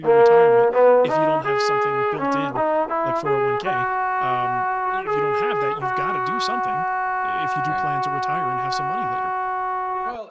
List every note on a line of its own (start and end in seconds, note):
0.03 0.72 A#3
0.72 1.08 B3
1.08 1.44 D#4
1.44 2.16 G#4
2.18 2.54 C#4
2.56 2.88 D#4
2.88 3.25 E4
3.25 3.61 G#4
3.64 5.05 F#4
5.05 5.78 G#4
5.81 10.14 F#4